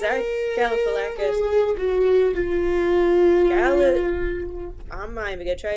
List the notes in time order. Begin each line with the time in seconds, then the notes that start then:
0.00 A#4
1.17 G#4
1.77 F#4
2.34 F4